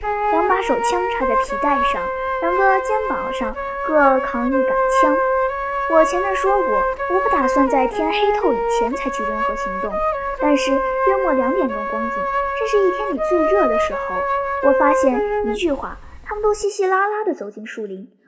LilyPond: \new Staff \with { instrumentName = "flute" } { \time 4/4 \tempo 4 = 123 gis'4 ais'4. c''8 cis''4 | c''2.~ c''16 cis''8.~ | cis''4~ cis''16 c''2 cis''8.~ | cis''4~ cis''16 c''4 cis''4 c''8 ais'16~ |
ais'16 gis'4 ais'4 cis''4.~ cis''16~ | cis''16 dis''8 cis''8 c''2~ c''8. | cis''2. dis''4~ | dis''8 cis''4. c''4 gis'4 | }